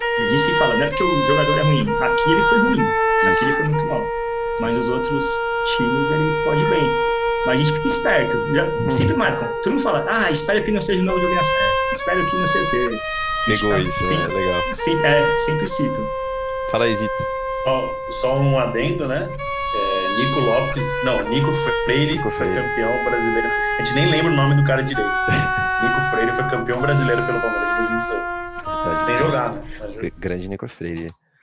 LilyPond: \new Staff \with { instrumentName = "oboe" } { \time 4/4 \tempo 4 = 65 ais'4 c''4 ais'4 a'4 | ais'1~ | ais'1 | c''4 cis''4 dis''4 cis''8 c''8 |
ais'4 c''2.~ | c''4 cis''4. b'8 ais'4 | gis'2. fis'4~ | fis'4 f'2 dis'4 | }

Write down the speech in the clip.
A gente se fala, não é porque o jogador é ruim. Aqui ele foi ruim, aqui ele foi muito mal. Mas os outros times ele pode bem. Mas a gente fica esperto. Já, uhum. Sempre marcam. Todo mundo fala, ah, espero que não seja um novo jogo na série. Espero que não sei o quê. Pegou tá isso, sempre, né? Legal. Sempre, é, sempre cito. Fala aí, Zito. Só, só um adendo, né? É, Nico Lopes, não, Nico Freire, Nico Freire, foi campeão brasileiro. A gente nem lembra o nome do cara direito. Nico Freire foi campeão brasileiro pelo Palmeiras em 2018. É verdade. Sem jogar, né? Mas... Grande Nico Freire.